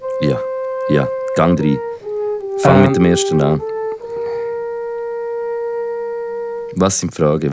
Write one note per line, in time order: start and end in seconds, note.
0.00 1.58 C5
1.58 1.98 A#4
2.02 2.39 G#4
2.39 3.58 G4
3.58 3.98 A4
4.00 6.80 A#4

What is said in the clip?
Ja, ja, gang rein. Fang Ähm. mit dem ersten an. Was sind die Fragen?